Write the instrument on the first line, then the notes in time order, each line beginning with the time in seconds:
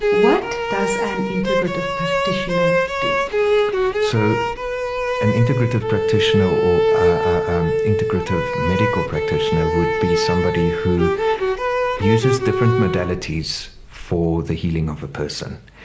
violin
0.00 G#4
0.41 A#4
1.43 C5
1.66 C#5
2.48 C5
2.87 C#5
3.31 G#4
3.72 F#4
3.92 G#4
4.14 A#4
4.56 B4
5.80 A4
8.26 B4
9.13 A4
10.97 G4
11.17 A4
11.39 F#4
11.57 B4
12.01 A4
12.21 G4
12.40 F#4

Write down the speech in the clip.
What does an integrative practitioner do? So, an integrative practitioner or uh, uh, um, integrative medical practitioner would be somebody who uses different modalities for the healing of a person.